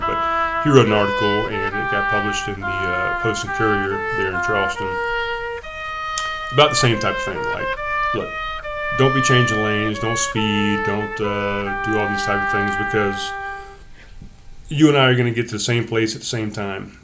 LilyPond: \new Staff \with { instrumentName = "oboe" } { \time 4/4 \tempo 4 = 139 e'2 b'4. a'8 | g'2 f'2 | g'4 a'4 f'4 ais'4~ | ais'4 dis''2~ dis''8 d''8 |
c''4 ais'8 c''8 d''4 dis''4 | d''2. cis''4 | a'2 b'4 g'4~ | g'1 | }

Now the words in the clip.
But he wrote an article and it got published in the uh, Post and Courier there in Charleston about the same type of thing. Like, look, don't be changing lanes, don't speed, don't uh, do all these type of things because you and I are going to get to the same place at the same time.